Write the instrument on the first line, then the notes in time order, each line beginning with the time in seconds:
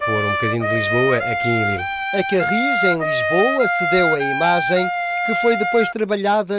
trumpet
0.00 D5
0.60 D#5
1.19 F5
1.78 G5
2.38 F5
2.99 D#5
3.59 F5
4.19 G5
4.75 F5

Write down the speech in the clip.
pôr um bocadinho de Lisboa aqui em Lille. A Carris, em Lisboa, cedeu a imagem que foi depois trabalhada